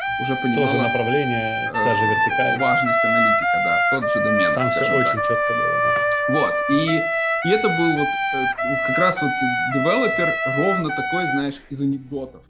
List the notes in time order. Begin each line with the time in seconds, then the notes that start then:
0.00 G5
1.73 A5
2.29 G5
2.59 F5
2.85 E5
3.41 F5
4.01 D5
4.59 E5
5.16 D5
6.86 E5
7.42 F#5
7.97 G5
8.57 E5
9.16 F#5
9.71 E5
10.88 F#5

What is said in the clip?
уже понимала... Тоже направление, та же вертикаль. Важность аналитика, да. Тот же домен, Там все очень четко было, да. Вот. И, и это был вот как раз вот девелопер ровно такой, знаешь, из анекдотов.